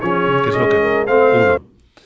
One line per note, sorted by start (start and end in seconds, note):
0.00 0.27 F3
0.00 1.06 C#4
0.00 0.81 G#4
0.00 0.52 C#5
0.27 0.54 C#3
0.52 1.08 G#3
0.52 1.05 D#5
0.81 1.06 A#4
1.06 1.57 A3
1.06 1.57 C4
1.06 1.57 C5
1.06 1.57 F5